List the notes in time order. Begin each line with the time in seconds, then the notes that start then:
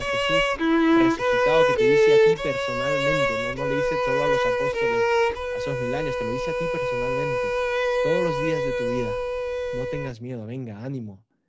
0.00 C#5
0.58 E4
1.17 B4
1.76 A4
2.37 C#5
3.56 B4
4.73 A#4
5.35 B4